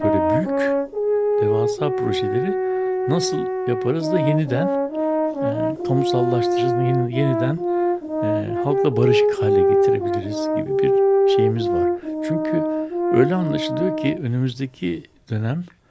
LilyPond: \new Staff \with { instrumentName = "horn" } { \time 4/4 \tempo 4 = 135 dis'4 cis'4 gis'2 | fis'1~ | fis'4 dis'4 cis'4 dis'4 | cis'8 dis'8 f'2. |
e'4 f'4 dis'4 f'8 g'8 | gis'4 g'4. f'8 dis'4 | g'2 f'4 dis'4~ | dis'4 f'4 dis'2 | }